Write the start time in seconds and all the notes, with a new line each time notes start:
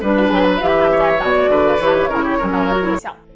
0.00 G3 D4 B4
0.30 F#3
0.61 E3 G4 E5
0.91 C#5
1.18 B2 F#4 D5
1.48 D3 B4
1.79 E3 G4 C#5
2.08 C#3 E4 A#4
2.23 G4
2.37 F#3 C#4 A#4
2.71 F#4
2.83 E4